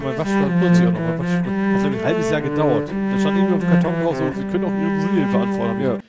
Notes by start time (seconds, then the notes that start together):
0.00 A3
0.24 G3
0.47 F3
0.97 E3
1.20 F3
1.45 G3
1.92 A3
2.39 D3
2.91 G3
3.60 F3
3.86 E3
4.10 C3
4.32 G3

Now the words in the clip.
mein Wasch, das benutze so. ich auch noch. Mein Wasch, hat glaube ich ein halbes Jahr gedauert. Da stand irgendwie auf dem Karton drauf so, Sie können auch Ihre Dosierhilfe anfordern. Habe Ja. ich